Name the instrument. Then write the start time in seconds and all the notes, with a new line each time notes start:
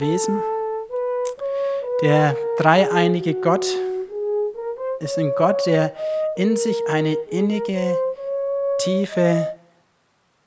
horn
0.00 A4
0.89 B4
1.37 C#5
1.82 B4
2.27 A#4
2.73 G#4
3.17 F#4
4.08 G#4
4.54 A#4
4.76 C5
5.01 C#5
5.95 D#5
6.35 A#4
7.27 G#4
7.49 A#4
7.73 C5
8.15 C#5
9.09 D#5